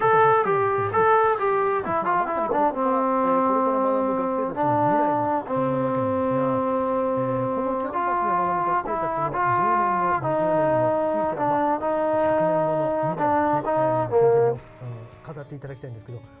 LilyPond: \new Staff \with { instrumentName = "trombone" } { \time 4/4 \tempo 4 = 132 a'4 g'4 a'4 g'4 | e'8 f'8 e'8 d'8 c'2~ | c'2 d'2 | c'1~ |
c'4. f'2 e'8~ | e'8 f'2 dis'4.~ | dis'4 d'4 dis'2~ | dis'4 d'4 dis'4 ais4 | }